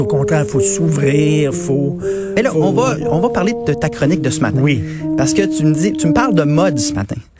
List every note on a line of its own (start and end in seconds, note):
0.00 0.50 G#3
0.53 0.96 G3
0.96 1.46 G#3
1.50 2.00 F3
2.00 2.48 G3
2.48 2.98 D#3
3.00 4.00 A#3
4.00 4.99 D#3
4.99 5.99 D#4
6.00 7.00 D4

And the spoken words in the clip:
Au contraire, faut s'ouvrir, faut... Et là, faut- on va, on va parler de ta chronique de ce matin. Oui. Parce que tu me dis, tu me parles de mode ce matin.